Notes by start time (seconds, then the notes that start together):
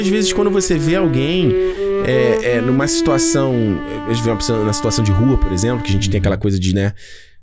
0.00 F#3
0.68 E3
1.38 F#3
1.76 G3
2.09 A3
2.45 B3
2.79 E4
3.51 D4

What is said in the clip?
às vezes, quando você vê alguém é, é, numa situação. Às vezes, uma pessoa na situação de rua, por exemplo, que a gente tem Uhum. aquela coisa de, né,